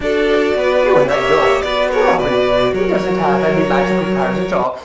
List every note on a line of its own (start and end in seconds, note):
0.00 0.54 D4
0.00 1.11 F#4
0.00 0.56 A4
0.00 1.08 D5
0.55 1.08 B3
0.55 1.08 B4
1.08 1.62 A#3
1.08 1.65 G4
1.08 1.63 C#5
1.08 1.61 E5
1.61 2.17 B3
1.61 4.63 F#4
1.61 1.90 B4
1.61 1.89 D5
1.90 2.17 A#4
1.90 2.19 C#5
2.17 2.72 B2
2.17 2.72 B4
2.17 2.74 D5
2.72 4.63 F#3
2.72 4.63 A#4
2.72 4.63 C#5